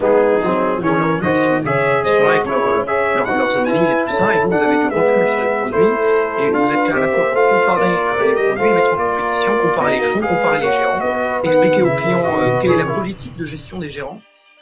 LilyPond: <<
  \new Staff \with { instrumentName = "trumpet" } { \time 4/4 \tempo 4 = 147 gis'2 cis''4 dis''4 | e''4 dis''4 cis''4 e''4 | fis''4 gis''4 a''4 fis''4 | e''2 c''2 |
f''4 e''4 f''4 d''4~ | d''8 dis''8 f''4 d''2 | dis''4 f''4 fis''4 dis''4 | fis''4 e''4 dis''4 cis''4 | }
  \new Staff \with { instrumentName = "horn" } { \time 4/4 dis'2 gis'8 ais'8 c''4 | cis''4 c''4 gis'4 cis''4 | b'2 a'2 | b'2 a'2~ |
a'8 b'8 c''2 ais'4~ | ais'4 c''4 ais'2 | fis'4 b'4 cis''4 b'4~ | b'4. ais'8 b'4. ais'16 gis'16 | }
  \new Staff \with { instrumentName = "trombone" } { \time 4/4 b4 c'4 cis'4 fis'4 | gis'4. fis'8 e'4 gis'4 | fis'4 e'2 d'4 | b2 e'2 |
f'4 g'4 f'2 | g'4 f'2. | dis'4 gis'4 fis'2 | b4 e'4 fis'4 gis'8 e'8 | }
  \new Staff \with { instrumentName = "tuba" } { \time 4/4 gis4 fis4 e4 dis4 | cis4 gis4 cis'2 | dis'4 e'4 cis'4 d'4 | gis2 a2 |
d'4 c'8 ais8 a4 ais4 | a8 g8 a4 ais2 | b8 ais8 gis4 ais4 b4 | dis4 cis4 dis8 b,8 e8 cis8 | }
>>